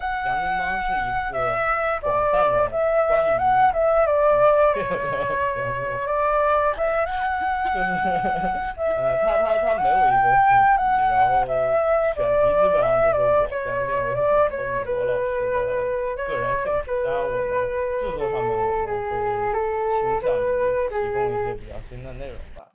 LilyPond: \new Staff \with { instrumentName = "flute" } { \time 4/4 \tempo 4 = 89 fis''2 e''4 d''4 | e''4 fis''8 e''8 d''4 cis''4~ | cis''4 d''4 e''8 fis''4.~ | fis''4 e''4. fis''8 g''4 |
fis''4 e''4 d''4 e''8 d''8 | cis''4 d''8 cis''8 b'2 | cis''8. d''16 b'2 a'4 | gis'4 a'4 b'4 gis'4 | }